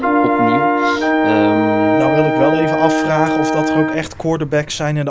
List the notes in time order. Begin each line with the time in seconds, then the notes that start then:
0.00 D4 F4 A#4 F5
0.97 D#4 G5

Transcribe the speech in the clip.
opnieuw. Um... Nou wil ik wel even afvragen of dat er ook echt quarterbacks zijn in de